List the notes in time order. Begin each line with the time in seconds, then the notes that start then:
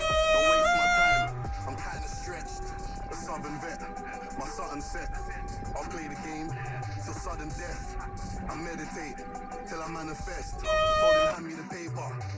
0.00 D#5
0.64 F5
1.29 G5
10.64 D#5